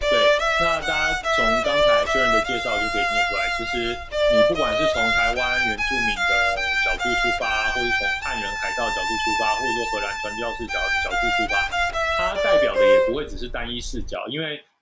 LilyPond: \new Staff \with { instrumentName = "violin" } { \time 4/4 \tempo 4 = 146 d''4 e''4 fis''4 e''4 | d''4 e''4 f''2~ | f''2 d''4 dis''4 | f''4 g''4 gis''4 f''4 |
g''4 f''4 g''2 | a''1~ | a''2 g''4 f''4 | g''8 f''8 e''4 d''4 c''4 | }